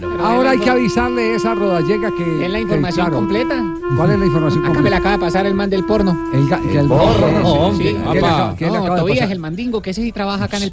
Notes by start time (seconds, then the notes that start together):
0.00 F4
2.87 E4
3.80 F4
5.71 E4